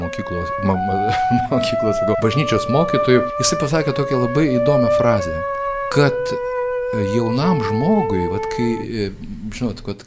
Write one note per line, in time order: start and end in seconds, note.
0.00 0.73 C#5
0.73 1.47 F#5
1.49 2.21 E5
2.21 3.69 D5
3.70 4.44 C#5
4.45 5.18 D5
5.18 5.91 C#5
5.91 7.39 B4
7.40 8.89 A4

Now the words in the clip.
mokyklos, mo, mokyklos sakau, bažnyčios mokytojų, jisai pasakė tokią labai įdomią frazę, kad jaunam žmogui, vat, kai, žinot, kad